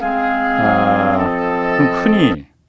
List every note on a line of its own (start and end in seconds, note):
0.00 0.60 G#3
0.00 2.35 C4
0.00 1.17 G#4
0.00 1.17 F5
0.61 1.20 F#3
1.17 2.35 F3
1.17 2.35 A4
1.17 2.35 D#5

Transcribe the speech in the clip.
아 그럼 흔히